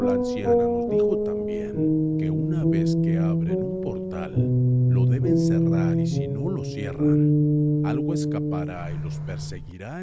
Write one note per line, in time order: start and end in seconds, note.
0.00 0.43 B3
0.44 0.87 A#3
0.87 1.74 G#3
1.74 2.60 D#3
2.61 3.47 E3
3.47 4.34 F#3
4.35 5.22 B2
5.23 6.10 E3
6.10 6.96 C#3
6.96 8.70 D3